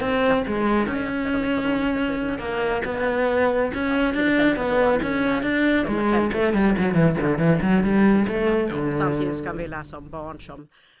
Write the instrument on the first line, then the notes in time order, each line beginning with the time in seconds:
cello
0.00 C4
0.47 G#3
0.87 C#4
2.38 A#3
2.84 B3
3.73 C#4
4.14 D4
4.56 B3
5.02 C#4
5.42 D4
5.87 G#3
6.32 A3
6.53 G3
6.78 F#3
6.94 E3
7.20 D3
7.38 E3
7.62 F#3
7.83 G3
8.27 A3
8.70 D3